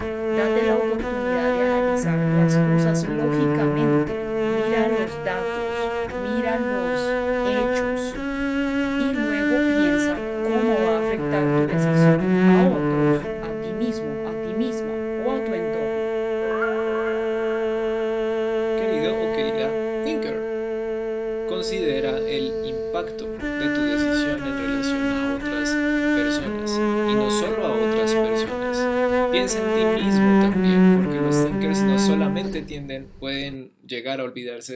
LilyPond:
\new Staff \with { instrumentName = "cello" } { \time 4/4 \tempo 4 = 59 a4 b4 e4 d4 | a4 ais4 b2 | cis'4 d'4 a4 d8 e8 | fis8 d8 a2.~ |
a1~ | a2. d'4 | cis'4 d'4 gis4 a4 | b4 a8 g8 fis8 d8 g4 | }